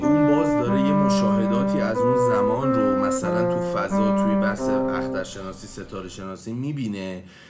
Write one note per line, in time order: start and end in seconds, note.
0.00 0.65 D4
0.65 1.92 G3
1.92 2.57 B3
2.60 3.21 C4
3.21 3.86 F3
3.89 4.54 G3
4.56 5.21 C3